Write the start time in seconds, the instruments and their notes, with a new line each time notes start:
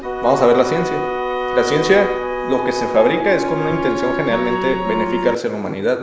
0.00 bassoon B3, clarinet F#4, oboe D#5, flute F#5
2.16 flute G#5
3.22 bassoon C#4, clarinet F4, oboe C#5
4.29 bassoon F#3, clarinet F#4, flute A#5
4.83 clarinet F4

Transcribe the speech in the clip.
vamos a ver la ciencia. La ciencia, lo que se fabrica es con una intención generalmente benéfica al ser humanidad,